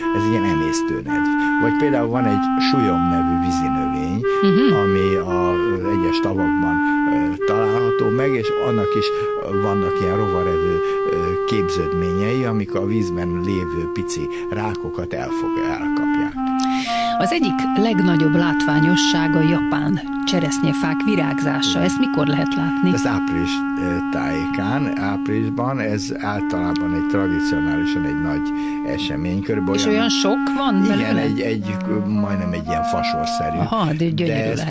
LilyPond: \new Staff \with { instrumentName = "clarinet" } { \time 4/4 \tempo 4 = 57 e'4 d'4 c'2 | g'4 f'8 e'8 d'4 g'4 | gis'4 g'2. | f'2~ f'8 e'8 d'8 c'8 |
ais8 c'8 d'2 cis'4~ | cis'1~ | cis'4 d'2. | cis'2 fis8 gis8 ais4 | }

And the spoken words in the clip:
Ez ilyen emésztőnedv. Vagy például van egy sujom nevű vízinövény, uh-huh. ami a egyes tavakban található meg, és annak is vannak ilyen rovarevő képződményei, amik a vízben lévő pici rákokat elfog, elkapják. Az egyik legnagyobb látványosság a japán cseresznyefák virágzása. Ezt mikor lehet látni? Ez április tájékán, áprilisban, ez általában egy tradicionálisan egy nagy esemény. Körülbelül És olyan, olyan sok van belőle? Igen, egy, egy, majdnem egy ilyen fasorszerű. Aha, de, de ez lehet.